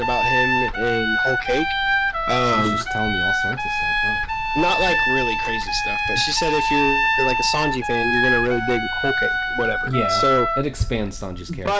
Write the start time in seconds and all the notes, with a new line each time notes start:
0.00 A5
0.73 F#5
1.44 G5
2.13 E5
2.85 F#5
3.56 G#5
4.27 A5
5.66 G#5
6.35 A5
7.81 G#5
8.49 F#5
9.92 E5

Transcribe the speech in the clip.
about him in Whole Cake. Um, just telling you all sorts of stuff, huh? not like really crazy stuff, but she said if you're like a Sanji fan, you're gonna really dig Whole Cake, whatever. Yeah. So, It expands Sanji's character